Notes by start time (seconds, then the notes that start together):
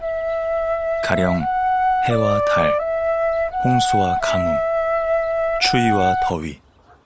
0.00 E5
1.39 F#5
2.09 D5
2.79 E5
3.50 F#5
4.20 E5
5.60 F#5